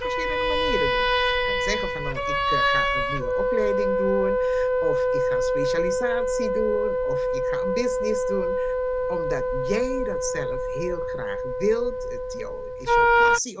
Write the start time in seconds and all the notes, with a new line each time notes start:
0.00 B4
2.15 C#5
3.19 B4
12.86 A#4